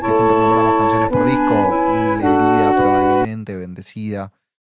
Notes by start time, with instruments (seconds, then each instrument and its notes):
0.00 tuba A3, clarinet E4, saxophone C#5, flute A5
1.09 tuba B3, clarinet D4, saxophone B4, flute G#5
1.63 tuba C#4, clarinet E4
2.20 tuba D4, clarinet F#4, saxophone A4, flute F#5
2.75 saxophone B4